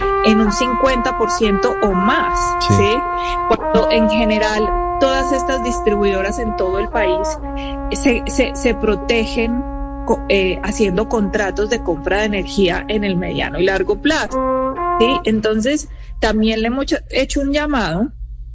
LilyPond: \new Staff \with { instrumentName = "trombone" } { \time 4/4 \tempo 4 = 126 g'4 f'2 g'4 | f'2.~ f'8 dis'8~ | dis'4. f'2~ f'8~ | f'2~ f'8 dis'4 cis'8~ |
cis'1~ | cis'1~ | cis'1~ | cis'2 c'4 f'4 | }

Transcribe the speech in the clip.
en un 50% o más, sí. Cuando en general todas estas distribuidoras en todo el país se, se, protegen eh, haciendo contratos de compra de energía en el mediano y largo plazo. ¿sí? Entonces, también le hemos hecho un llamado